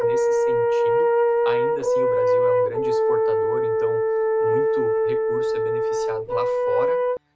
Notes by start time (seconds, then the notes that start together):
0.00 A#4
1.81 B4
2.73 A4
6.28 B4